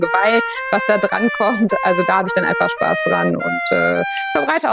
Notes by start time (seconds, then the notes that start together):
0.01 A#4
0.54 C5
1.09 D5
1.69 C5
2.26 A#4
2.77 D#5
3.39 F5
3.94 G5